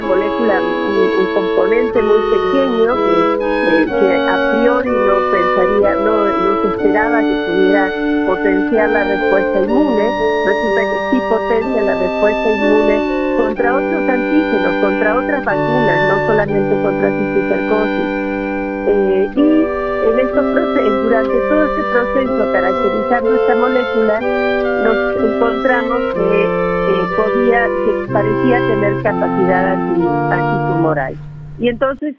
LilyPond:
<<
  \new Staff \with { instrumentName = "oboe" } { \time 4/4 \tempo 4 = 62 cis''2 dis''4 e''8 gis''8 | fis''4 d''4 e''4 fis''4~ | fis''4 g''4 ais''2 | a''2 g''2 |
a''4 g''2. | d''4 e''4 d''4 e''4 | f''4 g''8 f''8 e''4 d''4~ | d''4 c''4 a'4 ais'4 | }
  \new Staff \with { instrumentName = "horn" } { \time 4/4 gis'4 a'2 b'4 | cis''4 b'4. a'4.~ | a'4 ais'8 c''8 d''2 | dis''4 d''8 c''8 b'2 |
d''4 b'2. | d''4. c''4 b'8 c''4~ | c''4 d''4. c''4. | b'4 g'4 f'2 | }
  \new Staff \with { instrumentName = "clarinet" } { \time 4/4 e'2 fis'4 e'8 dis'8 | cis'4 fis'4 e'4 d'4~ | d'2. g'4~ | g'4 fis'4 d'2 |
fis'4 d'2. | g'1 | a'4 g'4. a'16 ais'16 a'4 | g'8 f'8 e'4 c'4 ais4 | }
  \new Staff \with { instrumentName = "tuba" } { \time 4/4 cis'8 b8 a4 gis8 fis8 gis4 | ais4 b4 cis'4 d'4~ | d'4 ais8 a8 g8 a8 g4 | c'4 d'4 g2 |
d4 g2. | b4 c'4 g4 c'8 b8 | a4 b4 c'4 f4 | g4 c4 f4 d4 | }
>>